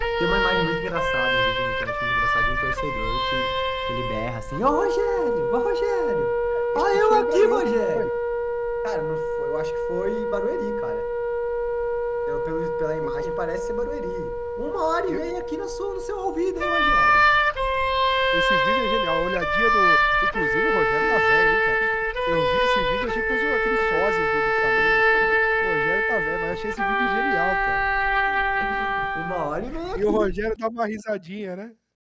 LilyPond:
\new Staff \with { instrumentName = "oboe" } { \time 4/4 \tempo 4 = 65 ais'4 c''4 d''4 c''4~ | c''4 ais'2.~ | ais'1~ | ais'1~ |
ais'2 d''4 c''4~ | c''4 d''4 a'2 | b'4 a'2.~ | a'4 g'2. | }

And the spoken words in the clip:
tem uma imagem muito engraçada, um vídeo na internet muito engraçado de um torcedor que, que ele berra assim: Ô Rogério, ô Rogério! Ó eu aqui, Rogério! Cara, não foi, eu acho que foi Barueri, cara. Pelo, pelo- pela imagem parece ser Barueri. Uma hora e meia aqui no, seu- no seu ouvido, hein, Rogério? Esse vídeo é genial, a olhadinha do. Inclusive o Rogério tá velho, hein, cara. Eu vi esse vídeo, achei que fosse aqueles sósias do, do Flamengo. O Rogério tá velho, mas eu achei esse vídeo genial, cara. Uma hora e meia. E o Rogério dá uma risadinha, né?